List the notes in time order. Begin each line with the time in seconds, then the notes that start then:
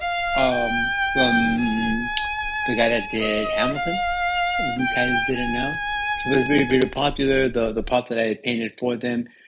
0.00 F5
0.51 G5
1.57 G#5
3.20 D#5
3.75 F5
4.78 G5
5.34 G#5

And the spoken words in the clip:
um, from the guy that did Hamilton. If you guys didn't know, so it was very, very popular. The the prop that I painted for them